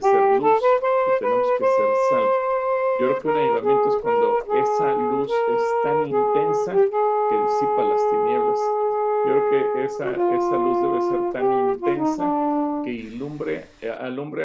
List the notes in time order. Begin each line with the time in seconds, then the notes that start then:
0.01 G4
0.40 A4
0.60 B4
0.80 C5
1.20 B4
1.60 C5
3.23 A#4
3.60 G#4
4.02 A#4
4.46 G#4
5.26 A#4
6.07 G#4
6.69 G4
6.88 G#4
10.02 F#4
10.11 F4
11.35 G4
11.77 F4
11.96 D#4
12.15 D4